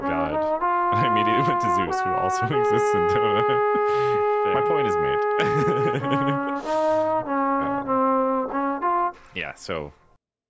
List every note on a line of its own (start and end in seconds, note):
0.00 0.30 C#4
0.30 0.60 D#4
0.60 1.87 F4
1.89 2.51 F#4
2.51 5.99 G#4
6.00 6.63 C#4
6.64 7.25 D#4
7.25 7.85 C#4
7.85 8.48 C4
8.51 8.81 C#4
8.81 9.13 F4